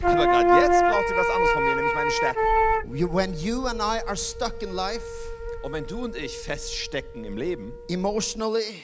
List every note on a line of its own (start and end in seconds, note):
0.02 0.92 F4
0.92 2.32 A#4
2.35 2.81 A4
2.81 8.41 A#4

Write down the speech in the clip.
Aber gerade jetzt braucht sie was anderes von mir, nämlich meine Stärke. When you and I are stuck in life, Und wenn du und ich feststecken im Leben, emotionally,